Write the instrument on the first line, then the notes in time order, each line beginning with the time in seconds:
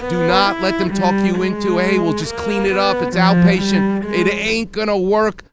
cello
0.00 B3
0.44 E4
0.90 G3
1.36 G#3
2.24 A#3
2.69 B3
3.12 F3
3.57 G3
4.01 G#3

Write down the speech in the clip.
Do not let them talk you into, hey, we'll just clean it up. It's outpatient. It ain't to work.